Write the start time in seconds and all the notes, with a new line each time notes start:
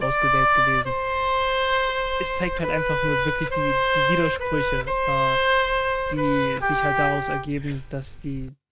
0.00 D5
0.85 C5
2.62 B4
3.50 C5
4.39 B4
4.86 C5
6.16 B4
6.60 G4